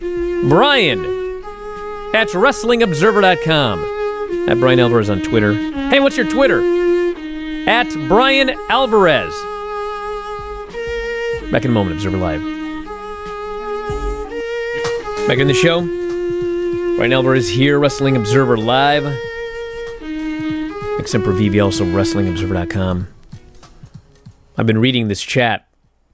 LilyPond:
\new Staff \with { instrumentName = "viola" } { \time 4/4 \tempo 4 = 84 f'4 fis'4 gis'2 | ais'4 gis'4 f'4 dis'4 | cis'8 dis'8 f'4 dis'2 | gis'2. ais'4 |
dis'2 gis'2 | ais'4 gis'8 fis'8 f'2~ | f'4 gis'4 ais'2 | dis'4 gis'8 fis'8 e'2 | }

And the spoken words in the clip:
Bryan at WrestlingObserver.com. At Bryan Alvarez on Twitter. Hey, what's your Twitter? At Bryan Alvarez. Back in a moment, Observer Live. Back in the show. Bryan Alvarez here, Wrestling Observer Live. Mike Sempervive, also WrestlingObserver.com. I've been reading this chat.